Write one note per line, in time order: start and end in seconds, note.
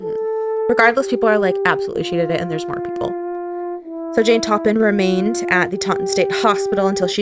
0.00 0.95 A4
0.98 1.92 G4
1.92 3.81 F4
3.81 4.77 E4
4.79 5.73 F4
5.73 7.16 G4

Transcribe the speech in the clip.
Mhm. Regardless, people are like, absolutely, she did it, and there's more people. So Jane Toppan remained at the Taunton State Hospital until she